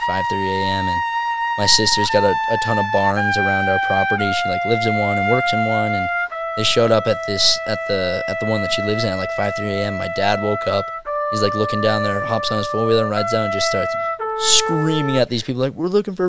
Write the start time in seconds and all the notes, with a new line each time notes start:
0.00 A#5
2.07 A5
3.15 G5
4.18 F5
6.30 E5
11.05 D5
13.14 E5
14.19 A4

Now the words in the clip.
five thirty a.m. and my sister's got a, a ton of barns around our property. She like lives in one and works in one, and they showed up at this at the at the one that she lives in at like five three a.m. My dad woke up. He's like looking down there, hops on his four wheeler and rides down and just starts screaming at these people like, "We're looking for